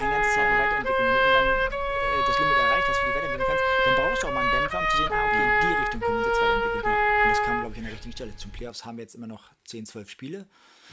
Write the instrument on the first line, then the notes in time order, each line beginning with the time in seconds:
oboe
0.00 G#4
0.84 C5
1.70 C#5
3.38 C5
4.25 C#5
4.70 D#5
5.10 G#4
6.01 A#4
6.83 G#4